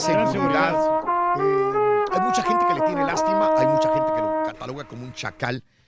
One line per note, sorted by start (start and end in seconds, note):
0.00 0.34 D#4
0.36 0.68 C#4
0.68 1.03 D#4
1.06 1.38 F4
1.38 1.73 G4
1.73 2.08 G#4
2.10 2.44 F#4
2.44 2.77 F4
2.77 2.93 D#4
2.93 3.10 C#4
3.15 4.53 D#4